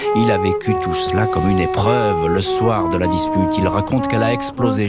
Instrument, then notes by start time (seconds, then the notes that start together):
saxophone
0.00 G#4
0.60 F#4
1.80 G#4
2.41 F#4
2.72 E4
2.99 D#4
3.92 C#4
4.54 C4